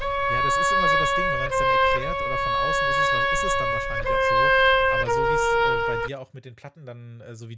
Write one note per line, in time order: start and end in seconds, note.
0.00 1.50 C#5
1.50 1.99 C5
1.99 4.03 C#5
4.04 5.06 C5
5.06 6.08 A#4